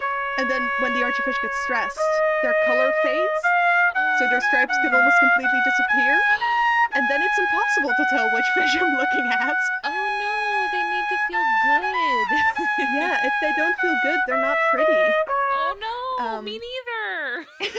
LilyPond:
\new Staff \with { instrumentName = "trumpet" } { \time 4/4 \tempo 4 = 122 cis''1 | dis''2. f''4 | fis''4 gis''8 fis''8 f''4 fis''4 | gis''4 ais''4 gis''2 |
fis''1 | gis''2. a''4 | gis''16 b''8. a''8 gis''2~ gis''8 | fis''4 e''4 dis''4 cis''4 | }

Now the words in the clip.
And then when the archerfish gets stressed their color fades. Oh, so their stripes can almost oh. completely disappear. And then it's impossible to tell which fish i'm looking at. Oh no, they need to feel good. yeah if they don't feel good they're not pretty oh no, Um, me neither.